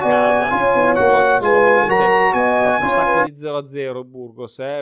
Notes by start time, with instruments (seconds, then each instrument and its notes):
0.00 tuba B3, trombone F#4, horn D5, trumpet G#5
0.50 tuba C#4, trombone F4, horn C#5
0.74 tuba B3
0.95 tuba A#3, trombone F#4, trumpet F#5
1.40 tuba G#3, trombone F4, horn B4, trumpet G#5
1.87 tuba F#3, trombone F#4, horn A#4, trumpet A#5
2.33 tuba B3, horn D#5, trumpet G#5
2.81 tuba C#4, trombone F4, horn C#5
3.05 horn B4